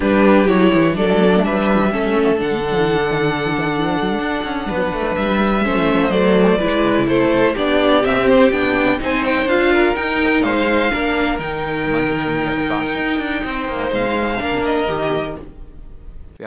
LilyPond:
<<
  \new Staff \with { instrumentName = "violin" } { \time 4/4 \tempo 4 = 125 b'4 cis''4 d''4 e''4~ | e''4 fis''2.~ | fis''2~ fis''8. e''4~ e''16~ | e''8. d''2 c''4 d''16~ |
d''8. e''8 c''8 g''4 gis''8 g''8 f''16~ | f''8. g''4 f''2 g''16~ | g''1~ | g''4 f''4. dis''4. | }
  \new Staff \with { instrumentName = "violin" } { \time 4/4 g'2 a'4 b'4 | a'1~ | a'4.~ a'16 b'2 c''16~ | c''4.~ c''16 b'4 a'4 g'16~ |
g'2~ g'8. c''4~ c''16~ | c''16 ais'4. c''4 ais'4~ ais'16~ | ais'1 | c''2 ais'2 | }
  \new Staff \with { instrumentName = "viola" } { \time 4/4 d'4 e'4 d'2 | cis'4 d'2.~ | d'2.~ d'8. cis'16~ | cis'8. a4 e'2 d'16~ |
d'8. c'4 d'4 dis'4 f'16~ | f'8. dis'2 d'4 dis'16~ | dis'1~ | dis'2 d'4 g'4 | }
  \new Staff \with { instrumentName = "cello" } { \time 4/4 g4 fis8 e8 fis4 g4 | a4 d2.~ | d8. d'8 cis'8 b8 a8 g4 a16~ | a8. fis4 gis4 a4 b16~ |
b8. c'4 b4 c'4 d'16~ | d'8. dis'4 gis4 ais4 dis16~ | dis2. dis'8 d'8 | c'8 ais8 gis4 ais4 dis4 | }
>>